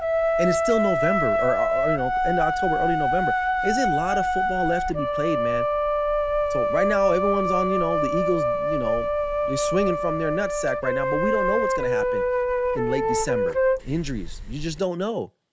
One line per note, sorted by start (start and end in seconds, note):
0.00 1.97 E5
1.97 4.92 F#5
4.93 10.82 D5
10.82 11.78 C5
11.78 12.76 B4
12.76 13.25 A4
13.27 13.51 B4
13.54 13.78 C5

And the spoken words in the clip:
And it's still November or, or you know, end of October, early November. There's a lot of football left to be played, man. So right now, everyone's on, you know, the Eagles, you know, they're swinging from their nutsack right now, but we don't know what's going to happen in late December injuries. You just don't know,